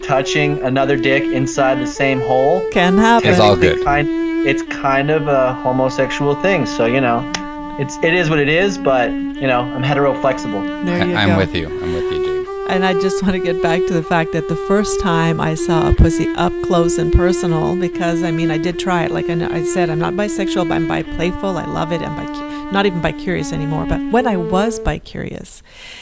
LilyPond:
\new Staff \with { instrumentName = "viola" } { \time 4/4 \tempo 4 = 77 fis'4 e'4 d'8 a'4 g'8 | fis'4 e'4 d'2~ | d'2. cis'4 | d'2. fis'4 |
g'4 fis'4 g'2 | f'8 e'8 f'2 e'4 | f'2 e'4 d'4~ | d'2 cis'4 a4 | }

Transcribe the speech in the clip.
touching another dick inside the same hole can happen. It's all good. Kind, it's kind of a homosexual thing. So, you know, it's it is what it is, but you know, I'm hetero flexible. There you I, go. I'm with you. I'm with you, James. And I just want to get back to the fact that the first time I saw a pussy up close and personal, because I mean, I did try it. Like I, I said, I'm not bisexual, but I'm bi playful. I love it. I'm bi, not even bi curious anymore. But when I was bi curious,